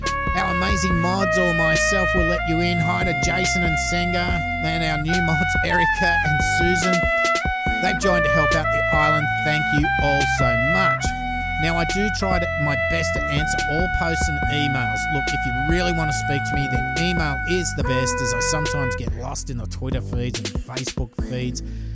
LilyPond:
\new Staff \with { instrumentName = "trumpet" } { \time 4/4 \tempo 4 = 101 cis''2 dis''2 | f''1~ | f''8 fis''4 a''8 gis''8 fis''4 e''8~ | e''8 fis''4 d''4 e''4 fis''8~ |
fis''8 g''4 e''4 fis''4.~ | fis''8 e''2 fis''4.~ | fis''1~ | fis''2 b'2 | }